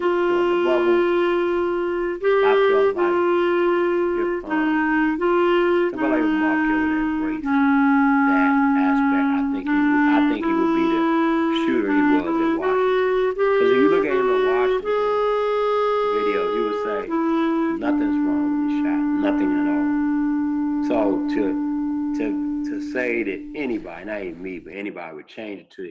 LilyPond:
\new Staff \with { instrumentName = "clarinet" } { \time 4/4 \tempo 4 = 81 f'2. g'4 | f'2 dis'4 f'4 | dis'2 cis'2~ | cis'4 d'4 e'2 |
d'8 e'8 fis'4 g'4 fis'4 | gis'2. e'4 | d'1~ | d'1 | }